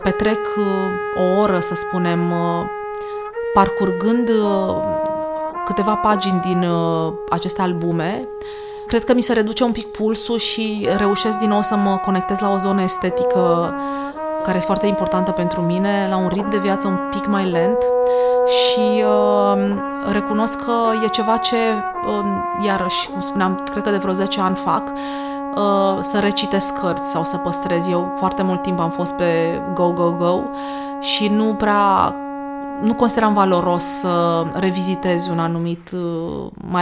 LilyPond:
\new Staff \with { instrumentName = "trombone" } { \time 4/4 \tempo 4 = 54 gis'2. ais'4 | dis'4 f'8 fis'8 gis'2~ | gis'4.~ gis'16 fis'2 b16~ | b16 cis'8 dis'2 cis'4 b16~ |
b4.~ b16 cis'4 fis'4 f'16~ | f'8. cis'2.~ cis'16~ | cis'1~ | cis'1 | }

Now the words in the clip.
petrec uh, o oră, să spunem, uh, parcurgând uh, câteva pagini din uh, aceste albume, cred că mi se reduce un pic pulsul și reușesc din nou să mă conectez la o zonă estetică care e foarte importantă pentru mine, la un ritm de viață un pic mai lent și uh, recunosc că e ceva ce, uh, iarăși, cum spuneam, cred că de vreo 10 ani fac, uh, să recitesc cărți sau să păstrez. Eu foarte mult timp am fost pe go, go, go și nu prea nu consideram valoros să revizitezi un anumit, uh, mai